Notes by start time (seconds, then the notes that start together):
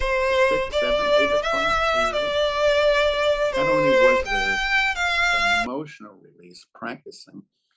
0.00 C5
0.72 D5
1.42 E5
2.12 D5
3.52 C5
4.25 G5
4.95 F5